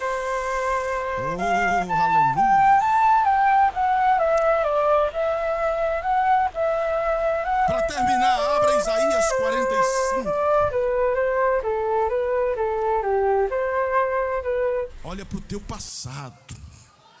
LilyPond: \new Staff \with { instrumentName = "flute" } { \time 4/4 \tempo 4 = 129 c''2. f''4 | a''4 g''4 a''4 g''4 | fis''4 e''4 d''4 e''4~ | e''4 fis''4 e''2 |
fis''8 e''8 fis''4 d''4 e''4 | c''2 d''4 b'4 | c''4 a'4 b'4 a'4 | g'4 c''2 b'4 | }